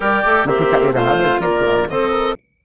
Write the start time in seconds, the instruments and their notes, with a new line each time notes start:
0.00 bassoon G3, oboe G4, clarinet A#4, flute D5
0.24 bassoon A3, clarinet A4
0.45 bassoon A#3, oboe C4, clarinet G4, flute E5
0.91 bassoon A3, clarinet F4, oboe C5, flute F5
1.40 bassoon A#3, oboe A#4, flute D5
1.89 bassoon C4, clarinet A4, flute C5, oboe D#5
2.10 flute A#4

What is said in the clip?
Nepi ka irahabe kitu Allah.